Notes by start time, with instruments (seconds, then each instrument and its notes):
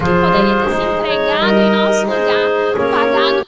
0.00 double bass F3, trombone F4, clarinet G#4 C5
0.30 double bass G3
0.68 double bass G#3, trombone D#4
1.06 clarinet C#5
1.38 double bass G3, clarinet A#4 D#5
2.06 double bass G#3, clarinet G#4 C5
2.74 double bass A#3, trombone C#4, clarinet C#5
3.11 clarinet G4